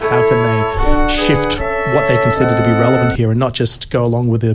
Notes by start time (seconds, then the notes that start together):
0.00 A3 E4 A4 C#5
0.77 D4 F#4 F#5
1.17 G#4 B4
1.56 C#4 A4 C#5 E5
2.35 C4 D#5 F#5